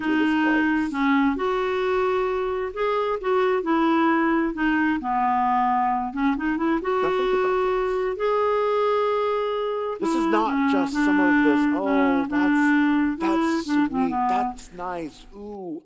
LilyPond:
\new Staff \with { instrumentName = "clarinet" } { \time 4/4 \tempo 4 = 132 dis'2 cis'4 fis'4~ | fis'2 gis'4 fis'4 | e'2 dis'4 b4~ | b4. cis'8 dis'8 e'8 fis'4~ |
fis'2 gis'2~ | gis'2 e'4 cis'4 | d'2 cis'4 d'4~ | d'4 e'4 d'8 c'8 b4 | }